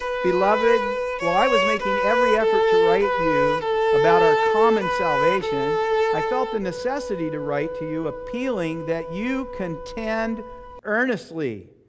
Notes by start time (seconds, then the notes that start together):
0.00 B4
1.19 C#5
1.79 B4
2.39 A4
3.01 B4
3.60 A4
4.80 B4
5.41 A4
6.61 B4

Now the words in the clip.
Beloved, while I was making every effort to write you about our common salvation, I felt the necessity to write to you, appealing that you contend earnestly